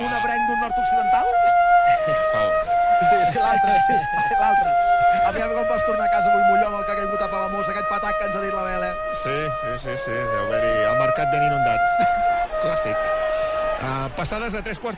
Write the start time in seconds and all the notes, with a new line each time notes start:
0.00 G#5
0.68 F#5
1.32 F5
1.96 D#5
2.65 F5
3.34 G5
3.99 G#5
4.32 G5
4.64 F5
5.34 D#5
5.99 F5
6.64 D#5
9.84 C#5
10.50 D#5
11.14 F5
12.49 D#5